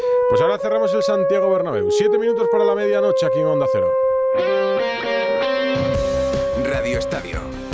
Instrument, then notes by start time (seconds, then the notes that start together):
horn
0.00 B4
0.57 C#5
1.69 G#4
2.23 A#4
2.79 C5
5.02 C#5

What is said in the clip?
Pues ahora cerramos el Santiago Bernabéu. Siete minutos para la medianoche aquí en Onda Cero. Radio Estadio.